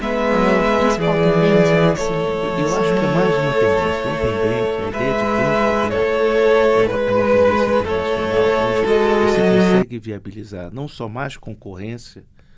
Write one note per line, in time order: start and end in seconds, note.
0.00 0.97 G#3
0.00 0.98 B3
0.00 0.97 B4
0.00 1.00 E5
0.97 1.95 E3
0.97 8.84 E4
0.97 1.96 G#4
0.97 1.95 D5
1.95 4.92 A3
1.95 4.92 A4
1.95 4.90 C#5
4.92 5.91 G#3
4.92 5.91 B4
4.92 5.90 E5
5.90 6.90 A3
5.90 6.89 A4
5.90 6.86 C#5
6.86 7.84 G#3
6.86 7.85 B4
6.86 7.84 B4
7.84 8.82 A3
7.84 9.81 A4
7.84 8.86 C#5
8.84 9.35 G#3
8.84 9.82 F#4
8.84 9.82 D#5
9.36 9.82 F#3